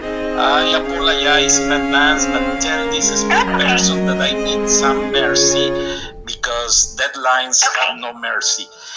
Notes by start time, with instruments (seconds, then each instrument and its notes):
0.00 cello C4, viola D#4, violin G#4 D#5
0.84 viola C#4, cello C#4, violin F5
2.16 cello C4
2.57 cello A#3, violin A#4
3.01 cello G#3
3.44 cello F#3, violin D#5
4.27 cello G#3, viola C4, violin G#4
5.12 cello C#3, viola F4, violin C#5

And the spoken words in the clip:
I apologize in advance, but tell this okay. person that I need some mercy because deadlines have no mercy.